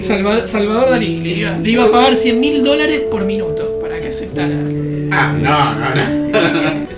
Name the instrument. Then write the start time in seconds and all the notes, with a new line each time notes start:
tuba
0.00 F#3
0.85 E3
1.71 A3
4.32 D3
6.04 D4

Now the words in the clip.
Salva- Salvador Dalí le iba, le iba a pagar 100 mil dólares por minuto para que aceptara. Ah, no, no, no.